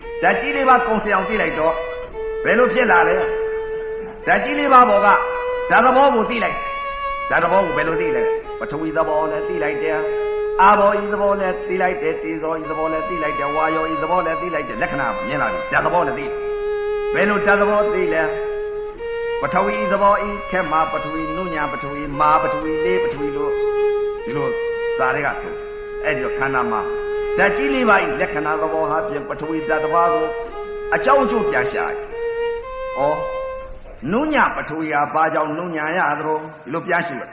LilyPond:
\new Staff \with { instrumentName = "viola" } { \time 4/4 \tempo 4 = 57 ais'4 b'4 a'2 | b'2 cis''4 b'8 a'8 | gis'1 | cis''2 c''4 gis'4~ |
gis'2 ais'8 c''8 cis''4~ | cis''4 c''8 ais'8 gis'4 ais'4 | gis'1 | ais'4 gis'4. ais'8 c''4 | }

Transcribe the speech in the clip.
ဓာတ်ကြီးလေးပါကုံစအောင်သိလိုက်တော့ဘယ်လိုဖြစ်လာလဲဓာတ်ကြီးလေးပါဘောကဓာတ်သဘောကိုသိလိုက်ဓာတ်သဘောကိုဘယ်လိုသိလဲပထဝီသဘောနဲ့သိလိုက်တယ်အာဘောဤသဘောနဲ့သိလိုက်တယ်တေဇောဤသဘောနဲ့သိလိုက်တယ်ဝါယောဤသဘောနဲ့သိလိုက်တယ်လက္ခဏာမြင်လာပြီဓာတ်သဘောနဲ့သိဘယ်လိုဓာတ်သဘောသိလဲပထဝီသဘောဤခက်မှာပထဝီနုညာပထဝီမာပထဝီလေးပထဝီလို့ဒီလိုစာတွေကဆိုအဲ့ဒီတော့ခန္ဓာမှာဓာတ်ကြီးလေးပါဤလက္ခဏာသဘောဟာဖြင့်ပထဝီဓာတ်တစ်ပါးကိုအကြောင်းအကျိုးပြန်ရှာဩနုညာပထဝီဟာဘာကြောင့်နုညာရသလိုဒီလိုပြန်ရှာ